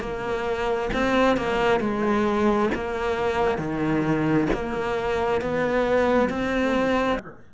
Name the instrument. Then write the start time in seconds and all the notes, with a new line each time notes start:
cello
0.00 A#3
0.93 C4
1.36 A#3
1.80 G#3
2.74 A#3
3.58 D#3
4.53 A#3
5.41 B3
6.29 C4